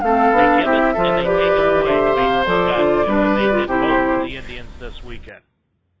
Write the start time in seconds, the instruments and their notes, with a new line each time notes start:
0.00 bassoon A3, clarinet C4, oboe A4, flute F5
0.31 bassoon B3, clarinet D4
0.60 bassoon C4, clarinet E4, oboe G4, flute E5
0.93 bassoon F3, clarinet F4, oboe A4
1.23 clarinet G4, oboe B4, flute D5
1.56 bassoon E3
1.84 bassoon D3, oboe C5, flute E5
2.14 bassoon C3, flute F5
2.46 bassoon F3, clarinet A4, flute D5
2.73 bassoon D3, clarinet F4
3.06 bassoon G3, clarinet D4, oboe B4
3.40 clarinet G4
3.52 clarinet F4
3.66 bassoon C3, clarinet E4, oboe G4, flute C5